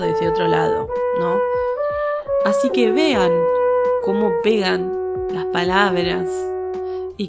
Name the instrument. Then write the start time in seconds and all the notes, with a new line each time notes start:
horn
0.00 A4
0.88 B4
1.76 D5
2.25 C#5
2.69 F#4
3.12 B4
4.01 A#4
4.45 F#4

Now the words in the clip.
desde otro lado, ¿no? Así que vean cómo pegan las palabras y